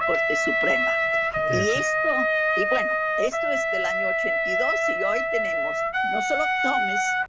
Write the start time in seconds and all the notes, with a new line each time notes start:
0.00 E5
1.32 D#5
3.31 E5
5.93 F#5